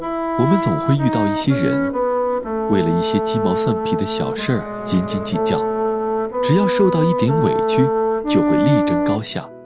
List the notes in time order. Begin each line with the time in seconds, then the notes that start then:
0.00 E4
0.97 D#4
1.48 C#4
1.92 B3
2.44 A3
4.36 G#3
5.32 A3
6.31 B3
7.26 A3
8.23 D4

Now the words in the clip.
我们总会遇到一些人，为了一些鸡毛蒜皮的小事儿斤斤计较，只要受到一点委屈，就会力争高下，